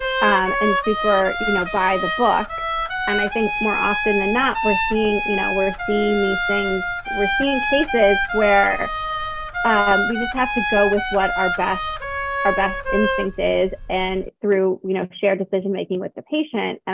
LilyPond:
\new Staff \with { instrumentName = "oboe" } { \time 4/4 \tempo 4 = 145 c''4 cis''4 dis''4 f''4 | dis''2 e''4 fis''4 | gis''2. a''4 | gis''2 f''2~ |
f''4 g''4 gis''4 g''4 | f''4 dis''2 f''4~ | f''8 fis''8 gis''4. fis''8 f''4 | dis''4 cis''2 c''4 | }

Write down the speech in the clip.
um, and super, you know, by the book. And I think more often than not, we're seeing, you know, we're seeing these things, we're seeing cases where um, we just have to go with what our best our best instinct is and through you know shared decision making with the patient and